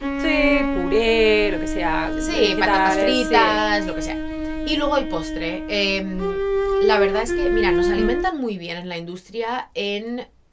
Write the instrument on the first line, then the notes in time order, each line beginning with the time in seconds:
viola
0.00 C#4
1.06 D#4
6.18 G4
7.27 F4